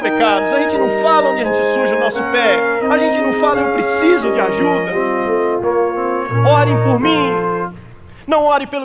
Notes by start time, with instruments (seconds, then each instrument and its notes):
0.00 tuba D#4, trombone D#4, horn A#4, trumpet G5
0.35 trumpet G#5
0.73 tuba G3, trumpet A#5
1.42 tuba G#3, horn C5, trumpet G#5
2.11 tuba A#3, trombone C#4, horn A#4, trumpet F#5
2.46 trumpet F5
2.80 tuba C4, trombone D#4, trumpet D#5
3.17 horn G#4
3.52 trombone C#4, tuba C#4, trumpet F5
4.20 tuba G3, horn A#4, trumpet D#5
4.57 tuba F3
4.88 tuba G3, trombone C4, horn F4
5.25 tuba A3
5.61 tuba A#3, trombone A#3, trumpet C#5
5.94 trombone C4
6.29 tuba A#2, trombone C#4, horn A#4
6.66 trombone D#4
6.99 tuba F3, trombone F4, horn A4, trumpet C5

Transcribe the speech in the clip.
pecados, a gente não fala onde a gente suja o nosso pé, a gente não fala eu preciso de ajuda. Orem por mim. Não ore pelo